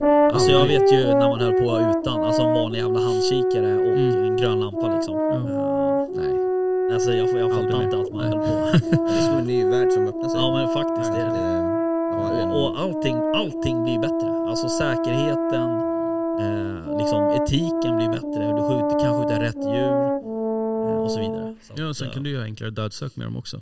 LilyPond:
\new Staff \with { instrumentName = "horn" } { \time 4/4 \tempo 4 = 89 d'8 fis'8 g'8 cis'8 fis'8 e'8 dis'4 | fis'2. e'8 dis'8 | cis'4 fis'2. | dis'4 e'4 fis'4 e'4~ |
e'2. dis'4 | e'1~ | e'4 d'4 e'4 d'4~ | d'4 cis'4 a2 | }